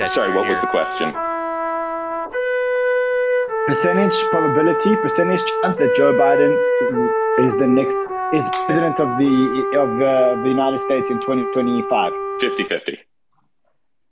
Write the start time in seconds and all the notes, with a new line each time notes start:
0.00 F#4
1.14 E4
2.32 B4
3.48 A4
5.76 B4
6.93 A4
7.49 G4
8.08 F#4
9.25 G4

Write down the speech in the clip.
I Sorry, what here. was the question? Percentage probability, percentage chance that Joe Biden is the next is president of the of uh, the United States in 2025? 50-50.